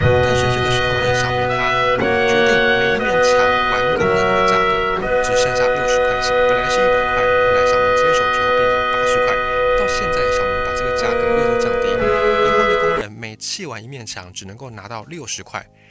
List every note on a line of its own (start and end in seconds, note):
0.00 0.98 B2
0.00 12.00 F#4
0.00 2.01 B4
0.00 1.48 D#5
0.98 1.98 B3
1.48 1.98 E5
2.00 3.00 A#3
2.00 3.00 C#5
2.00 2.98 F#5
2.98 4.00 B3
2.98 3.97 B4
2.98 3.98 D#5
3.97 5.00 F#3
3.97 4.97 A#4
3.97 5.00 E5
5.01 10.99 B3
5.01 13.01 B4
5.01 12.00 D#5
10.99 11.99 A#3
12.00 13.00 G#3
12.00 13.01 G#4
12.00 13.00 E5